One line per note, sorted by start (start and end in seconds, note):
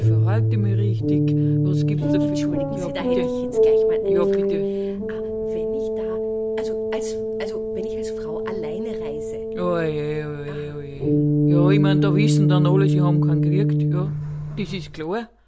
0.00 1.00 A2
1.00 2.00 D3
2.01 2.51 D4
2.52 3.02 C#4
3.02 3.52 B3
3.53 4.02 A3
4.02 4.99 G3
4.99 10.99 A3
11.02 14.02 D3